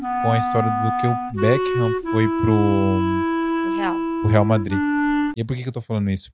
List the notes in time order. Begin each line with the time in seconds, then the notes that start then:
0.00 B3
1.34 F#4
2.02 E4
4.67 D4